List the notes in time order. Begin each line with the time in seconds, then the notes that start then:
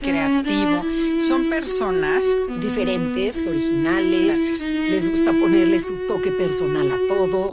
0.02 C#4
0.44 D4
0.81 E4
1.66 F#4
2.48 B3
3.35 E4
4.59 D#4
5.00 E4
5.82 F#4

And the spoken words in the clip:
creativo. Son personas diferentes, originales. Gracias. Les gusta ponerle su toque personal a todo.